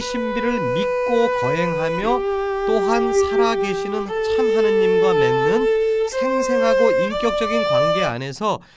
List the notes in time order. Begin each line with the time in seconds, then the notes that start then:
0.00 B4
2.05 G4
4.07 A4
6.11 C5
7.10 D5